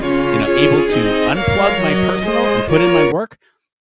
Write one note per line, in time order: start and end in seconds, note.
0.00 0.44 C#3
0.00 0.45 C#4
0.00 0.45 F4
0.00 0.89 C#5
0.44 0.88 C#4
0.44 0.88 F4
0.44 1.31 G#4
0.88 1.36 C4
0.88 1.33 D#4
0.88 1.33 D#5
1.31 1.57 A#3
1.31 2.22 A#4
1.31 2.20 C#5
1.31 1.80 F5
1.57 1.77 G#3
1.77 2.22 F#3
1.77 2.68 D#5
2.22 2.65 G#3
2.22 2.66 G#4
2.22 2.69 C5
2.65 3.10 A#3
2.65 3.12 F4
2.65 3.12 A#4
2.65 3.12 C#5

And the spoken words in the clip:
you know able to unplug my personal and put in my work